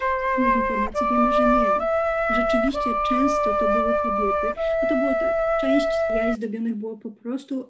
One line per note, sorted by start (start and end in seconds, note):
0.00 0.89 C5
0.93 1.79 D5
1.79 2.70 E5
2.73 4.55 D5
4.55 6.35 E5